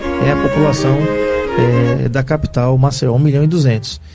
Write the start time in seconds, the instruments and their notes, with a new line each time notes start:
0.00 cello A#3, viola C#4, violin F4 C#5
0.27 cello G#3
0.50 cello G3, viola D#4, violin A#4
0.76 cello D#3, violin G4
0.98 cello G#3, violin G#4 C5
1.23 cello A#3
1.44 cello C#4, viola F4, violin A#4
1.71 cello A#3, viola C#4, violin C5
1.84 violin C#5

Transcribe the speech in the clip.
é a população é, da capital, Maceió, 1 milhão e 200.